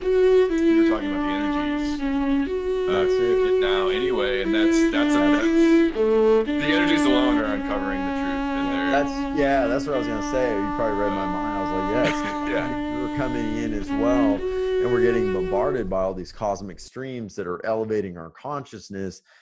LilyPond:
\new Staff \with { instrumentName = "viola" } { \time 4/4 \tempo 4 = 121 fis'4 e'4 d'2 | cis'4 fis'2.~ | fis'4 e'4 d'4 e'4 | a4 d'2 cis'4~ |
cis'1 | d'1~ | d'1 | cis'4 fis'2. | }